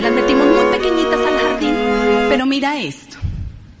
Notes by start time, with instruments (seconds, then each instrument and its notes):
0.00 viola G#3, cello B3, violin F4 C#5
0.78 cello A#3, viola A#3, violin F#4 D#5
1.58 cello G#3, viola B3, violin G#4 F5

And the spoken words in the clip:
Las metimos muy pequeñitas al jardín, pero mira esto.